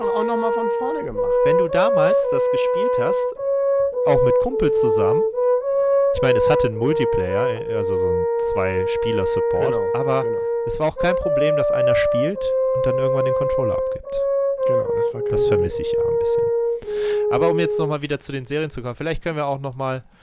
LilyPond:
\new Staff \with { instrumentName = "horn" } { \time 4/4 \tempo 4 = 107 ais'2 b'4 cis''4 | b'2 cis''4 b'4 | a'4. b'8 cis''4 b'4 | ais'4 b'8 ais'2~ ais'8~ |
ais'2.~ ais'8 c''8 | d''2 c''2~ | c''4 cis''4 c''8 ais'8 gis'4 | ais'2 gis'2 | }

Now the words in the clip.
einfach auch nochmal von vorne gemacht. wenn du damals das gespielt hast, auch mit Kumpels zusammen, ich meine, es hatte einen Multiplayer, äh, also so ein Zwei-Spieler-Support, Genau, aber genau. es war auch kein Problem, dass einer spielt und dann irgendwann den Controller abgibt. Genau, das war kein Das vermisse ich ja ein bisschen. Aber um jetzt nochmal wieder zu den Serien zu kommen, vielleicht können wir auch nochmal